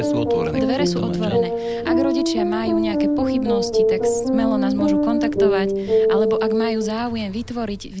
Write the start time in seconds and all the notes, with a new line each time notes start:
0.00 D4
0.25 A#3
0.52 C4
0.77 F3
1.31 A#3
1.86 E4
2.36 F4
2.66 E4
2.91 D4
3.19 C4
3.45 A#3
3.72 A3
4.00 A#3
4.24 C4
4.78 D4
5.35 G3
5.87 A3